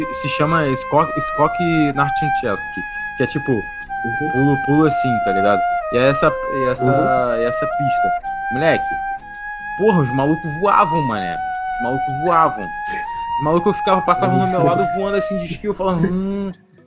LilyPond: \new Staff \with { instrumentName = "flute" } { \time 4/4 \tempo 4 = 124 c''2 dis''4 f''4 | g''4 gis''2. | g''2 f''2 | dis''4 c''4 f''4 dis''4 |
f''4 g''2 gis''4~ | gis''2 ais''4 fis''4~ | fis''2 gis''4 ais''4 | gis''4 fis''4 f''4 dis''4 | }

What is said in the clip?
se chama Skok, Skok que é tipo Uhum. pulo, pulo assim, tá ligado? E essa, e essa, e essa pista. Moleque, porra, os malucos voavam, mané. Os malucos voavam. Os malucos ficavam, passavam no meu lado voando assim de esqui, eu falava, hum,